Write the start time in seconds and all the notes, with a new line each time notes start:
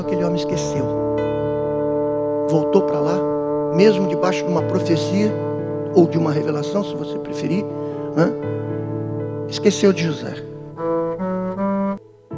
0.00 D3
10.75 E3
11.17 F#3
11.55 G3